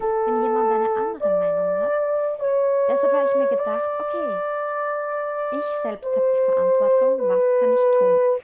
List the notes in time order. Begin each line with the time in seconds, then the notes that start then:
0.00 A4
1.20 D5
2.39 C#5
3.58 D5
6.02 C5
7.18 B4